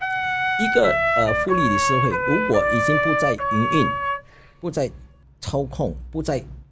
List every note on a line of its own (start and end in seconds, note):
0.00 0.83 F#5
0.83 1.25 E5
1.26 1.47 D5
1.48 2.10 C#5
2.10 2.53 B4
2.53 3.37 D5
3.38 4.23 C#5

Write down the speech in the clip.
一个呃福利理事会如果已经不再营运，不再操控，不再